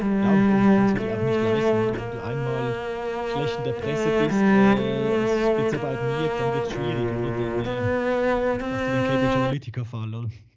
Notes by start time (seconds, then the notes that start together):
0.00 G3
0.97 A3
1.97 A#3
3.81 A3
4.30 G3
4.77 A3
5.75 A#3
6.72 A#2
7.65 B3
8.60 C4